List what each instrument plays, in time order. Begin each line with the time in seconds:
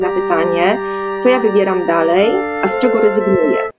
0.00 tuba G3, trombone G4, horn D5, trumpet A#5
2.16 tuba D4, trombone A4, trumpet F5
2.68 tuba A3, horn C5
3.19 trumpet E5